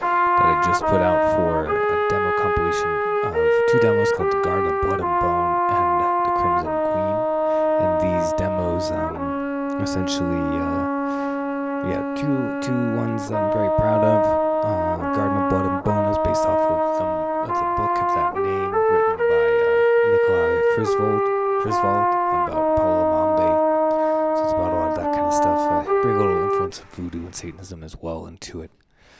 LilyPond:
\new Staff \with { instrumentName = "trombone" } { \time 4/4 \tempo 4 = 72 f'4 dis'4 gis'2 | ais'4 g'4 f'2 | dis'2. cis'4~ | cis'1 |
dis'2 cis'4 dis'4~ | dis'4 f'4 g'8 a'8 ais'4~ | ais'4 g'4 f'4 dis'4~ | dis'2 d'4 g'4 | }